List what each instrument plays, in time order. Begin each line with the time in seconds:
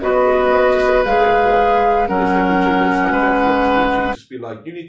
0.00 bassoon B3, clarinet F#4, oboe B4, flute D#5
1.04 bassoon G#3, clarinet G#4, flute F5
2.07 bassoon F#3, clarinet C#4, oboe A#4, flute F#5
3.10 bassoon G#3, oboe B4